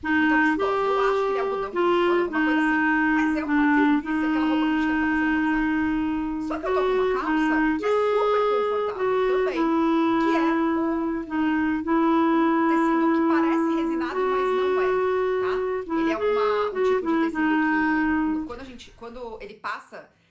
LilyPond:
\new Staff \with { instrumentName = "clarinet" } { \time 4/4 \tempo 4 = 104 dis'4 g'2 f'4 | dis'2 d'4 dis'4~ | dis'2.~ dis'8 fis'8~ | fis'8 dis'4 gis'2 fis'8~ |
fis'8 e'2. dis'8~ | dis'8 e'2.~ e'8~ | e'8 fis'2. e'8 | gis'4 fis'8 e'8 dis'2 | }